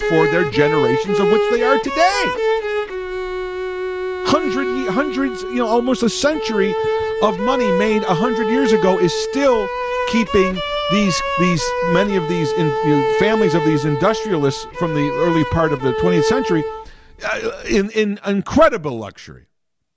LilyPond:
\new Staff \with { instrumentName = "violin" } { \time 4/4 \tempo 4 = 114 gis'4 a'4 gis'4 a'8 cis''8 | b'8 a'8 gis'8 fis'2~ fis'8~ | fis'1 | a'2 b'4 a'4~ |
a'2 b'4. cis''8 | d''4 cis''4 b'4 a'4~ | a'1 | b'2 a'2 | }